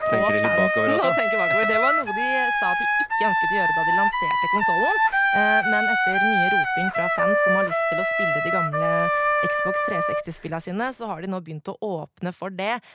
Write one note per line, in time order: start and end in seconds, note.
0.00 1.01 D#5
1.01 2.03 E5
2.05 3.07 G#5
3.09 4.12 A5
4.12 4.59 B5
4.59 5.11 A5
5.11 5.62 G5
5.62 6.14 F#5
6.14 6.65 G5
6.65 6.90 F#5
6.93 7.17 E5
7.17 7.69 D5
7.69 8.72 E5
8.72 10.26 D5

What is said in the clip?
på fansen og tenker bakover. Det var noe de sa at de ikke ønsket å gjøre da de lanserte konsollen. Eh, men etter mye roping fra fans som har lyst til å spille de gamle Xbox 360-spillene sine, så har de nå begynt å åpne for det.